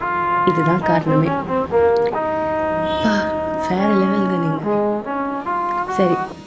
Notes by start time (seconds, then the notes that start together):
0.00 F4
0.81 D#4
1.06 C4
1.24 C#4
1.47 C4
1.70 A#3
2.14 D#4
3.77 C#4
4.62 G#3
5.04 C#4
5.45 F4
5.87 F#4